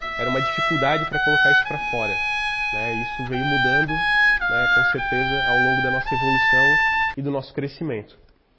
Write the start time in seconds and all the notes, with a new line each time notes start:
0.00 E5
1.12 F#5
1.64 G#5
3.32 G5
3.88 G#5
4.40 F5
4.97 G5
6.05 A5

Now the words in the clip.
era uma dificuldade para colocar isso para fora. Né? Isso veio mudando, né, com certeza, ao longo da nossa evolução e do nosso crescimento,